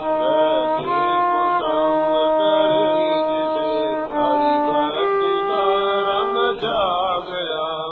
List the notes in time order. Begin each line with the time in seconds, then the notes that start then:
0.00 D#4
0.83 F4
1.63 D#4
4.11 D4
4.93 G4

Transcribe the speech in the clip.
जैसे कुसंग करे जिसे हरि भक्ति का रंग जा गया